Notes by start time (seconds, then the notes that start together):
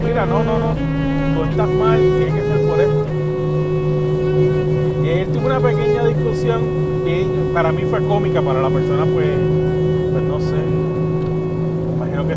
0.01 A#3
0.76 C#4
1.51 F#4
2.29 G#4
3.08 F#4
5.37 G#4
6.15 F#4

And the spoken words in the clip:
mira, no, no, no, tú estás mal, tiene que ser por esto. Y él tuvo una pequeña discusión, bien, para mí fue cómica, para la persona pues, pues no sé, imagino que